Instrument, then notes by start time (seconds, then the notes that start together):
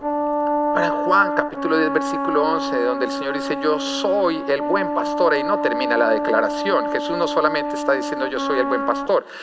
trombone
0.00 D4
1.52 C#4
4.55 D4
8.33 C#4